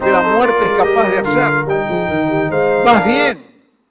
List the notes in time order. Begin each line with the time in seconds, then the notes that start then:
0.00 C4 D#4 G4 C5
0.22 A4
0.40 A#3 F4 A#4 D5
0.62 G#3
0.82 G3 G4 D#5
1.24 D3 F4 F5
1.65 G3 D#4 G5
1.89 F3 G#4
2.07 D#3 A#4
2.28 G4
2.49 G#3 C5 F5
2.90 A#3 D4 A#4
3.10 G#4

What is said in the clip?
que la muerte es capaz de hacer. Más bien,